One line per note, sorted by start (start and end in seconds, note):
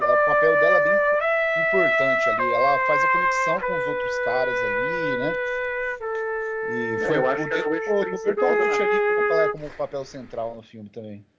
0.00 1.20 D5
1.21 2.38 E5
2.38 3.58 C5
3.61 5.99 B4
5.99 8.36 A4
8.36 9.56 G#4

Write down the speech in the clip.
O papel dela é bem importante ali. Ela faz a conexão com os outros caras ali, né? E foi é, eu acho o que era o eixo Bertolucci ali como, é, como papel central no filme também.